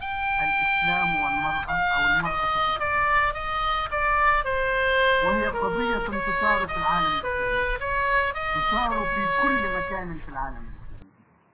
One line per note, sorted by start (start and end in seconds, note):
0.00 1.67 G5
1.67 2.23 F5
2.24 2.79 D#5
2.79 3.33 D5
3.33 3.89 D#5
3.90 4.44 D5
4.44 5.53 C5
5.53 6.09 A#4
6.11 6.67 C#5
6.67 7.23 D#5
7.23 7.79 B4
7.80 8.34 C#5
8.34 8.89 D#5
8.90 10.01 C#5